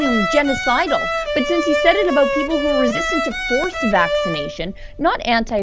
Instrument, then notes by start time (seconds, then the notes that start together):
violin
0.00 E5
0.44 F#5
0.87 E5
1.25 D5
2.07 C#5
2.50 D5
2.92 E5
3.30 F#5
3.73 E5
3.95 D5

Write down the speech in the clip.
him genocidal. But since he said it about people who are resistant to forced vaccination, not anti